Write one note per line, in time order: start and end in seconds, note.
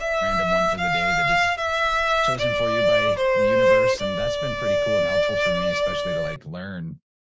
0.00 0.77 E5
0.77 1.57 F5
1.57 2.37 E5
2.38 3.16 D5
3.16 3.96 C5
3.99 6.36 D5